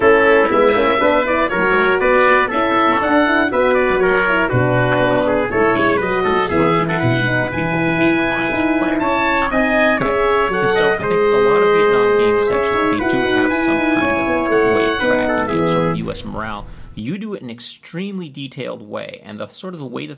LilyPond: <<
  \new Staff \with { instrumentName = "oboe" } { \time 4/4 \tempo 4 = 120 a'4 e''4. d''8 cis''4 | d''4 e''4 fis''4 e''8 d''8 | cis''4 b'2 cis''4 | dis''4 e''8. fis''4~ fis''16 gis''4~ |
gis''2 a''4 gis''4 | e''4 fis''4 dis''2~ | dis''4 e''4 fis''4 gis''4~ | gis''4 fis''2 e''4 | }
  \new Staff \with { instrumentName = "trumpet" } { \time 4/4 e'2 b'4 ais'4 | b'4 a'2 b'4 | ais'4 fis'4. gis'8 a'8 cis''8 | b'8 a'8 gis'8. a'16 b'2~ |
b'2 cis''4 dis''4 | cis''4. dis''8 c''2~ | c''4 cis''4 b'2 | cis''2 b'8 a'8 gis'4 | }
  \new Staff \with { instrumentName = "horn" } { \time 4/4 cis'4 b8 cis'8 d'8 e'8 fis'4~ | fis'4 e'4 d'8 e'8 fis'4~ | fis'8 e'8 d'2 e'4 | fis'4 b8 e'4 dis'8 e'4~ |
e'2. dis'4 | gis'4 a'4 gis'2~ | gis'2 fis'4 e'4~ | e'2 dis'4 b4 | }
  \new Staff \with { instrumentName = "tuba" } { \time 4/4 a4 gis8 ais8 b4 fis4 | b4 cis'4 d'4 b4 | fis4 b,4 b4 a8 gis8 | fis4 e4 b,4 e4 |
e'4 dis'4 cis'4 c'4 | cis'4 fis4 gis2~ | gis4 cis'8 dis'8 e'8 dis'8 e'8 dis'8 | cis'8 b8 a4 b4 e4 | }
>>